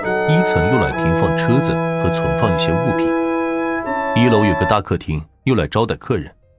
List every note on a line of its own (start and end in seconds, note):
0.00 0.93 F#3
0.00 0.90 D#4
0.00 0.91 A4
0.00 0.92 F#5
0.92 2.93 E3
0.92 4.73 E4
0.92 3.83 B4
0.92 3.83 G#5
2.93 3.82 E4
3.83 4.73 C#4
3.83 4.72 C#5
3.83 4.73 A5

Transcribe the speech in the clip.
一层用来停放车子和存放一些物品，一楼有个大客厅，用来招待客人。